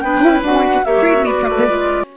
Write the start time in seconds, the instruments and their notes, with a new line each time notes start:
0.00 bassoon B3, clarinet D4, oboe B4, flute G5
0.22 bassoon C#4, clarinet E4
0.42 bassoon D4, clarinet F#4, flute F#5
0.84 bassoon A#3, clarinet G4, oboe C#5, flute E5
1.06 clarinet F#4
1.24 bassoon B3, oboe B4, flute D5
1.49 bassoon A3
1.67 bassoon G#3, clarinet F4